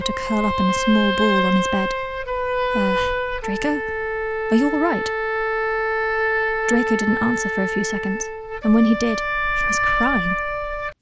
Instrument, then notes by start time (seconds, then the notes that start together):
oboe
0.00 C5
2.26 B4
3.42 A4
8.61 D5